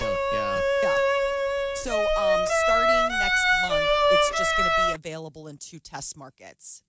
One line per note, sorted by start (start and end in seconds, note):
0.00 1.85 C#5
1.89 2.49 D#5
2.49 3.09 E5
3.09 3.69 F#5
3.69 4.31 D5
4.32 4.94 E5